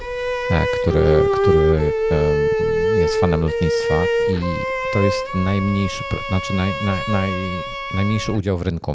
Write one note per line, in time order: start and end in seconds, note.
0.00 0.88 B4
0.88 1.76 G4
1.78 3.47 A4
3.47 4.36 A#4
4.41 5.26 C5
5.26 8.35 C#5